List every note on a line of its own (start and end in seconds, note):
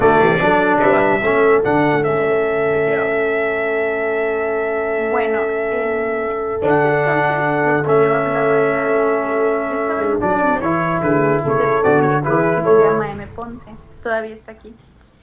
0.00 0.19 D3
0.00 0.39 A3
0.00 0.20 F#4
0.00 0.79 D5
0.19 0.39 E3
0.19 0.40 G4
0.39 0.81 F#3
0.39 1.21 D4
0.39 0.80 A4
0.80 1.21 G3
0.80 1.21 B4
0.80 1.62 E5
1.21 1.62 A3
1.21 1.63 C#4
1.21 11.03 A4
1.63 2.05 D3
1.63 2.02 D4
1.63 2.03 F#5
2.02 6.62 A3
2.02 6.61 C#4
2.02 6.62 E5
6.61 7.85 D3
6.61 7.83 D4
6.61 7.87 F#5
7.85 9.97 A3
7.85 10.19 C#4
7.85 10.20 E5
9.97 10.18 G#3
10.19 10.59 F#3
10.19 10.60 D4
10.19 10.60 D5
10.59 11.00 E3
10.59 11.84 E4
10.59 11.01 C#5
11.01 11.42 D3
11.01 11.43 G#4
11.01 11.42 B4
11.43 11.84 C#3
11.43 12.25 A4
11.43 11.83 C#5
11.83 12.25 D3
11.83 12.23 F#4
11.83 12.01 D5
12.01 12.22 C#5
12.23 12.65 E3
12.23 13.05 E4
12.23 12.63 G#4
12.23 12.64 B4
12.63 13.06 A3
12.63 13.03 A4
12.63 13.05 C#5